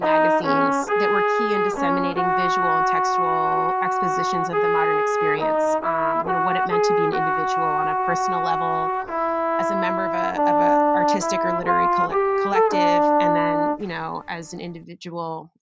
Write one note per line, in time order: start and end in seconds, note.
0.02 0.43 D#4
0.43 0.86 C#4
0.88 1.74 G#4
1.75 2.15 C#4
2.15 4.52 F#4
4.52 5.38 G#4
5.40 5.82 D#4
5.82 6.25 E4
6.27 6.70 F#4
6.70 7.13 G#4
7.13 9.07 F#4
9.07 10.35 E4
10.35 11.20 D4
11.20 11.63 E4
11.66 12.09 F4
12.11 12.54 G4
12.54 12.71 A4
12.71 13.79 D4